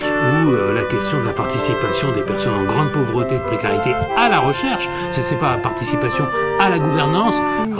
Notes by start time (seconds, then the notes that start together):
0.00 D4 F#4 A4 D5
0.43 B3 B4
0.87 G3 G4
1.34 C3 C5 E5
1.56 D3
1.80 E3
2.03 F3
2.25 G3 B4 D5
3.15 C4 C5 E5
3.42 B3
3.61 A3 A4 F5
4.06 E4 G4 G5
4.52 F4 A5
4.99 F3
5.41 F4
5.62 E4
5.86 D4 D5
6.11 C4
6.31 A#3 G4 A#5
6.76 C4 D#5 A5
7.22 D4 F#4 D5